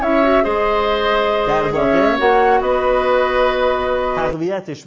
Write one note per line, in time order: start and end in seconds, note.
0.00 0.45 C#4
0.00 0.22 E4
0.00 0.43 C#5
0.00 0.44 E5
0.22 0.42 F#4
0.42 1.74 G#3
0.42 2.15 G#4
0.42 1.73 C5
0.42 1.73 D#5
1.73 2.18 C#4
1.73 2.59 C#5
1.73 2.17 E5
2.17 2.60 A#3
2.17 4.33 F#4
2.17 2.61 F#5
2.60 4.33 B3
2.60 4.33 B4
2.60 4.33 D#5